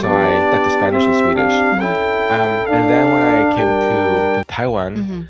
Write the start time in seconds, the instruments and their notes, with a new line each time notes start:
0.00 tuba B3, trombone D4, horn G4, trumpet D5
0.91 trombone C4, tuba C4, trumpet E5
1.33 trombone D4, trumpet F5
1.78 tuba C#4, trombone E4, horn A4, trumpet G5
2.66 tuba D4, trombone D4, trumpet F5
3.56 tuba G3, horn A#4, trumpet G5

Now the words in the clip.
so I stuck to Spanish and Swedish. Mm-hmm. Um, and then when I came to, to Taiwan, mm-hmm.